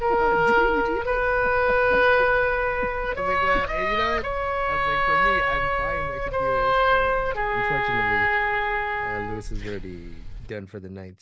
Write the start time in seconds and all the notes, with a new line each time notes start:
0.00 A#4
1.05 B4
3.15 C#5
3.67 D#5
4.22 C#5
6.31 C5
7.34 G#4